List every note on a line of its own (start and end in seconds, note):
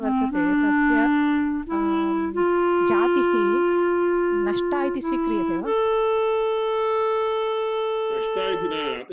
0.00 0.31 C4
0.31 1.64 D4
1.66 2.33 E4
2.33 4.99 F4
4.99 5.63 E4
5.63 8.97 A4